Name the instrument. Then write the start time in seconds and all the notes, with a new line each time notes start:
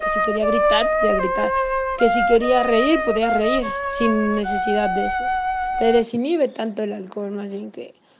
flute
0.00 D#5
0.41 D5
0.79 D#5
1.18 C5
1.98 F5
2.40 D#5
3.21 F5
3.40 D#5
3.61 C#5
4.42 F#5